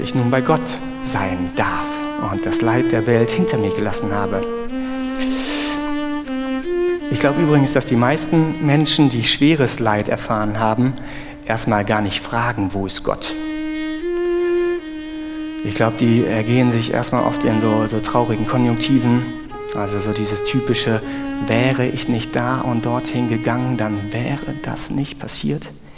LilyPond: \new Staff \with { instrumentName = "viola" } { \time 4/4 \tempo 4 = 77 b4 c'4 d'4 e'4 | a4 ais4 c'4 d'4 | c'8 f'8 d'4 dis'2 | d'1~ |
d'4 dis'4 f'4 dis'4~ | dis'2 d'4 dis'4~ | dis'4 gis'2 cis'4 | dis'1 | }